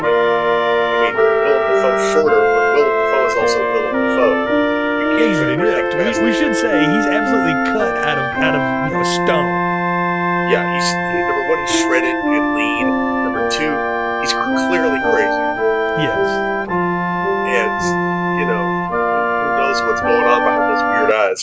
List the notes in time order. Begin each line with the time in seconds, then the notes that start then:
0.00 A#3 F4 A#4 D5
1.14 A3 G4 E5
1.67 G3
2.23 A3 F4 C5 F5
2.78 E5
3.38 A#3 D5
3.90 C4 A#4
4.21 A4
4.45 D4 A#4
5.01 D#4
5.56 F4 A4 C5
6.14 E4
6.70 D4 F5
7.25 C4
7.78 A#3 D5 G5
8.35 C4 E4 C5
8.89 F3 F4 A5
11.12 F4
11.69 E4
12.21 D4 D5
12.79 C4
13.33 A#3 G5
14.45 C4 E4 C5
15.01 A#3 D4
15.56 A3 E4
16.14 G3
16.67 F3 F4 A5
17.22 G3
17.78 F3
18.89 A#3 D5 F5
20.01 B3 D4 G5
20.57 F5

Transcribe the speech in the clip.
like that. I mean, Willem Dafoe's shorter, but Willem Dafoe is also Willem Dafoe. You Yeah, can't he's put anything ripped. We, past. we should say he's absolutely cut out of out of you know stone. yeah, he's he, number one. He's shredded and lean. Number two, he's clearly crazy. Yes. and you know who, knows what's going on behind those weird eyes